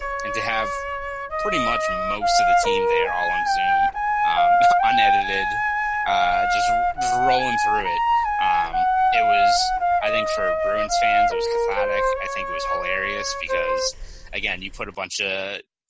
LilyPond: \new Staff \with { instrumentName = "flute" } { \time 4/4 \tempo 4 = 138 cis''2. dis''4~ | dis''4 f''4 ais'4 gis''4 | g''4 gis''4 f''4 g''4 | gis''2 f''2 |
fis''4 gis''4 ais''4 gis''4 | fis''4 f''4 fis''8 f''8 dis''4~ | dis''4 f''4 ais'4 c''4 | cis''2. c''4 | }